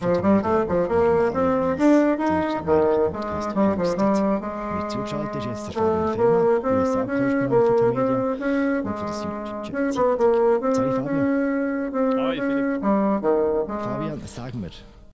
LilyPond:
\new Staff \with { instrumentName = "bassoon" } { \time 4/4 \tempo 4 = 136 f8 g8 a8 f8 ais4 c'4 | d'4 dis'4 dis4 gis4 | g8 f8 g4 gis2~ | gis4 a4 ais4 c'4 |
cis'4 ais4 c'4 cis'4 | gis2 cis'8 b8 ais4 | c'4 cis'2 c'4 | cis'4 g4 dis4 gis4 | }